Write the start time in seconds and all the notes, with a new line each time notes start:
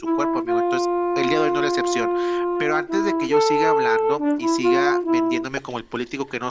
0.00 E4
0.43 F4
2.86 E4
3.29 A4
4.16 D4
4.39 E4
4.60 F4
5.02 E4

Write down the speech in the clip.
su cuerpo, amigo. Entonces, el día de hoy no es la excepción. Pero antes de que yo siga hablando y siga vendiéndome como el político que no